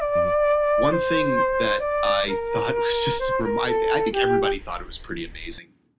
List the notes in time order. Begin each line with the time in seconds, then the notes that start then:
0.00 D5
0.91 C5
1.79 D5
2.27 A#4
3.19 C5
3.43 A#4
3.66 A4
4.12 G4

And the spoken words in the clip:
Mhm. One thing that I thought was just, I I think everybody thought it was pretty amazing